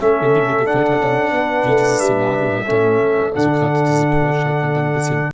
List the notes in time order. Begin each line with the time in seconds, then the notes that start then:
0.00 A3 C#4 A4 E5
0.64 D4 F#5
1.00 C#4
1.31 B3 B4
1.67 A3
1.99 G3 E5
2.65 A3 C#4 A4
3.33 D3 D4 F#5